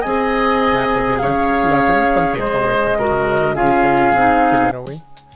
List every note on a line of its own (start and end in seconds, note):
0.00 1.21 C4
0.00 2.99 G#4
0.00 1.18 D#5
0.00 1.18 G#5
1.18 2.37 C#4
1.18 2.38 C#5
1.18 2.35 F5
2.37 3.55 G#3
2.37 2.97 C5
2.37 3.55 D#5
2.98 3.55 F#4
2.98 3.55 A#4
3.55 4.13 C#4
3.55 4.14 F4
3.55 4.71 G#4
3.55 4.71 F5
4.13 4.71 C4
4.13 4.71 D#4